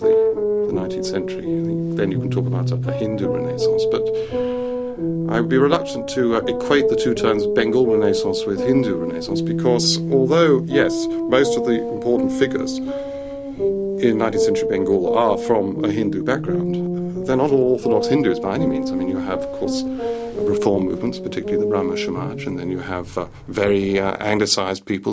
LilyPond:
\new Staff \with { instrumentName = "tuba" } { \time 4/4 \tempo 4 = 84 a8 gis8 fis4 e4 b,4 | cis'8 b8 a4 b4 e4 | cis'4 b8 a8 gis4 a4 | b4 e2 e'4 |
ais4 c'4 cis'4 g4 | a4 ais4 dis4 f4 | fis8 gis8 ais4 c'4 cis'8 c'8 | ais8 gis8 fis4 gis4 cis4 | }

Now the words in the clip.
the, the 19th century. I think then you can talk about a, a Hindu Renaissance. But I would be reluctant to uh, equate the two terms Bengal Renaissance with Hindu Renaissance because, although, yes, most of the important figures in 19th century Bengal are from a Hindu background, they're not all Orthodox Hindus by any means. I mean, you have, of course, reform movements, particularly the Brahmo Samaj, and then you have uh, very uh, anglicized people